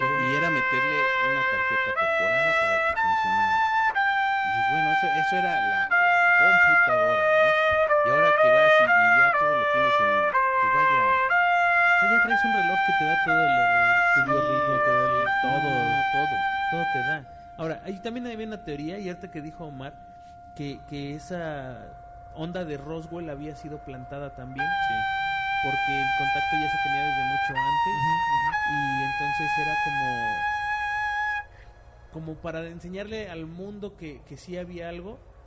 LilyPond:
\new Staff \with { instrumentName = "trumpet" } { \time 4/4 \tempo 4 = 61 c''2 e''4 a''4 | g''2 f''4 dis''4 | d''8 dis''8 f''8 d''4 c''4 f''8~ | f''8 g''4 f''4 d''4 g''8~ |
g''4. f''2~ f''8~ | f''1~ | f''4 g''2. | ais''4 gis''2. | }